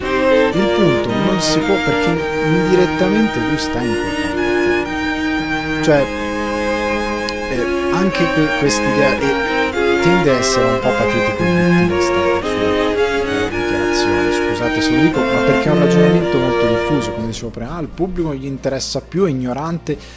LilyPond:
<<
  \new Staff \with { instrumentName = "violin" } { \time 4/4 \tempo 4 = 111 c''4 d''4 dis''4 f''4 | g''2. ais''4 | gis''4 g''2 gis''4~ | gis''2. g''4 |
gis''4 g''4 f''4 e''4 | f''8 g''8 gis''4 cis''4 dis''4 | f''8 fis''8 gis''2 g''4 | f''4 dis''4 d''2 | }
  \new Staff \with { instrumentName = "violin" } { \time 4/4 g'8 a'8 ais'2.~ | ais'1~ | ais'2. c''4~ | c''2 cis''2 |
c''4 ais'4 gis'8 ais'8 c''4~ | c''2 ais'4 gis'4~ | gis'4 ais'2. | c''4 a'4 ais'2 | }
  \new Staff \with { instrumentName = "viola" } { \time 4/4 dis'4 f'4 dis'4. d'8 | dis'2. f'8 dis'8 | f'4 dis'2.~ | dis'2 f'4 dis'4~ |
dis'4 cis'8 dis'8 f'4 g'4 | gis'4 f'2 dis'4 | cis'8 dis'8 f'2 dis'4 | c'4 f'2. | }
  \new Staff \with { instrumentName = "cello" } { \time 4/4 c'4 ais8 gis8 g8 dis8 ais4 | dis2 dis'4 d'4~ | d'4 dis'4 dis4 gis4~ | gis2 cis'4 c'8 ais8 |
gis4 ais8 c'8 cis'4 c'4 | gis4 f4 ais4 c'4 | cis'4 d'2 dis'4 | a4 f4 ais2 | }
>>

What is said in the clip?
Il punto non si può perché indirettamente lui sta incolpando il pubblico. Cioè, eh, anche que- quest'idea e tende a essere un po' patetico e vittimista nelle sue eh, dichiarazioni. Scusate se lo dico, ma perché è un ragionamento molto diffuso, come dicevo prima, al pubblico gli interessa più, è ignorante,